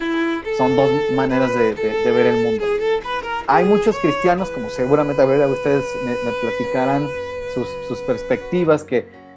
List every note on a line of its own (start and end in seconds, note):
0.00 0.43 E4
0.44 1.29 A4
1.29 1.72 B4
1.76 2.59 A4
2.59 2.79 G#4
2.79 3.01 A4
3.03 3.22 B4
3.22 3.44 A#4
3.49 3.91 G#4
3.91 4.34 C#5
4.37 8.67 B4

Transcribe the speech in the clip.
son dos maneras de, ver el mundo. Hay muchos cristianos, como seguramente a ver, ustedes me, platicarán sus, sus perspectivas, que